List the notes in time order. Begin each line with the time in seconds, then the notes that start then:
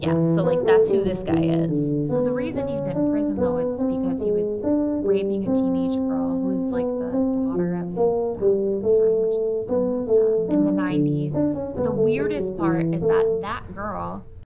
0.02 E3
0.42 B3
0.64 A3
0.88 G3
1.05 F#3
1.28 E3
1.68 D3
2.09 B3
2.55 C#4
2.94 D4
3.37 B3
3.77 C4
4.19 G#3
4.63 D4
5.02 G3
5.46 C4
6.71 B3
7.11 C4
7.53 F3
7.96 A#3
8.40 G3
8.82 A3
9.68 B3
10.07 A3
10.48 D4
10.89 D3
11.33 D4
11.53 C#4
11.76 B3
11.96 A3
12.17 G#3
12.37 F#3
12.58 E3
13.01 A3